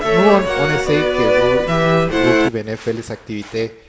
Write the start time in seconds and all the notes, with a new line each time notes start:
0.00 A3 A4 C#5 E5
0.25 G4
0.44 A#3 F#4 F#5
0.84 B3 B4 D5
1.66 E3 G4 E5
2.09 A3 E4 C5 F#5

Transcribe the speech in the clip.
Nous, on, on essaie que vous, vous qui venez faire les activités